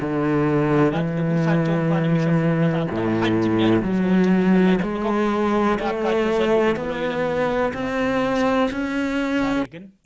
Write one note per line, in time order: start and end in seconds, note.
0.00 0.92 D3
0.92 2.86 E3
2.91 3.82 A2
3.82 4.79 F#3
4.82 5.78 G#3
5.79 6.75 A3
6.75 7.72 B3
7.73 8.70 C4
8.71 9.66 C#4